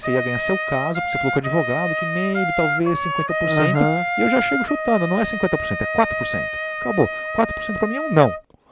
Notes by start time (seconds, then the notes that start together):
0.02 D#5
0.94 F5
1.43 D#5
2.34 F5
2.84 C#5
3.28 D#5
3.75 F5
4.67 D#5